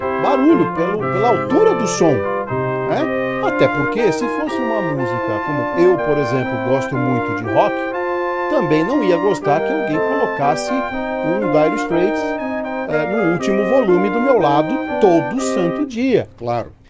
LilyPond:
<<
  \new Staff \with { instrumentName = "trumpet" } { \time 4/4 \tempo 4 = 121 c''4. d''8 e''4 d''4~ | d''4 c''4 dis''4 f''4 | g''8 gis''8 ais''4 a''2 | g''2 f''4 g''4 |
a''2 ais''4 g''4 | a''4 g''2 f''4 | g''4 gis''8 g''8 f''4 dis''4 | f''4 g''2 dis''4 | }
  \new Staff \with { instrumentName = "horn" } { \time 4/4 g'4 a'8 b'8 c''2 | b'4 g'4 c''4. ais'8~ | ais'4 c''2 d''4~ | d''4 c''4 ais'4 c''4~ |
c''2 d''4 dis''4~ | dis''4 d''4 c''4. ais'8~ | ais'4 dis''8 c''8 d''4 c''4 | ais'4. c''8 d''4 c''4 | }
  \new Staff \with { instrumentName = "trombone" } { \time 4/4 e'4 f'4 g'4 a'4 | g'8 f'8 dis'4 g'4 f'4 | dis'8 f'8 g'4 f'2~ | f'4 e'4 f'4 g'4 |
f'2. g'16 ais8. | c'4 g'8 f'8 dis'4 f'4 | dis'2 ais'8 gis'8 g'4 | f'4 dis'4 d'4 g'4 | }
  \new Staff \with { instrumentName = "tuba" } { \time 4/4 c'4 f4 c4 f4 | g4 c4 c'4 d'4 | dis'4 e'4 f'8 e'8 d'8 c'8 | ais4 c'4 d'4 e'4 |
f'2 d'4 g4 | a4 b4 c'4 d'4 | dis'8 d'8 c'4 ais4 c'4 | d'4 dis'4 b4 c'4 | }
>>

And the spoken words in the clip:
barulho, pelo, pela altura do som, né? Até porque se fosse uma música como eu, por exemplo, gosto muito de rock, também não ia gostar que alguém colocasse um Dire Straits é, no último volume do meu lado todo santo dia. Claro.